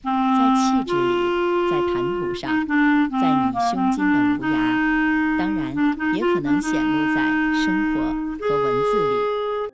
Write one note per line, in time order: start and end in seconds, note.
0.04 0.85 C4
0.85 2.40 F4
2.43 2.66 D#4
2.66 3.09 D4
3.09 3.53 C4
3.53 3.74 A#3
3.74 3.96 C4
3.96 4.39 D4
4.39 5.71 D#4
5.72 5.94 D4
5.96 6.18 D#4
6.19 6.41 F4
6.41 6.61 D4
6.61 8.38 D#4
8.39 9.69 G#4